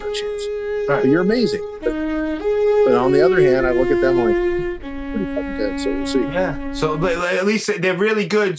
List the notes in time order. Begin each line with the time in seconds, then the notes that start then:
0.00 G#4
1.81 D#4
2.39 G#4
2.99 F#4
3.57 F4
4.82 C#4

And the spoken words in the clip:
no chance. Right. But you're amazing. But but on the other hand, I look at them like they're pretty fucking good. So we'll see. Yeah. So at least they're really good.